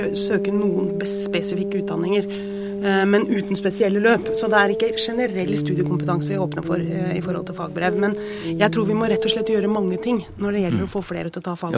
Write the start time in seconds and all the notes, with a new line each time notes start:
0.00 G3
4.22 A3
5.41 D3
6.61 E3
7.22 F#3
7.82 G#3
8.41 E3
9.02 A3